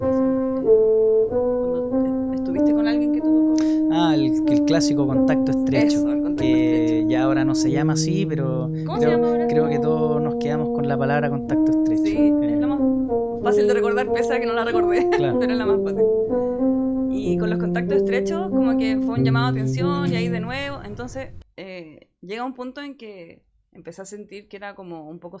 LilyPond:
\new Staff \with { instrumentName = "tuba" } { \time 4/4 \tempo 4 = 94 c'4 a4 b4 c'4 | d'4 dis'2 d'4 | c'4 d'4 dis'2 | dis2 ais2~ |
ais2 dis'4 d'4 | c'8 ais8 gis4 ais4 f'4 | b8 g8 a8 b8 c'4 f4 | g4 c'4 c4 f4 | }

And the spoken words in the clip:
¿Cómo se llama? Eh, cuando estuviste con alguien que tuvo COVID. Ah, el, el clásico contacto estrecho. Eso, el contacto que ya ahora no se llama así, pero ¿Cómo creo, se llama ahora? creo que todos nos quedamos con la palabra contacto estrecho. Sí, es eh, más fácil de recordar, pese a que no la recordé, Claro. pero es la más fácil. Y con los contactos estrechos, como que fue un llamado de atención y ahí de nuevo. Entonces, eh, llega un punto en que empecé a sentir que era como un poco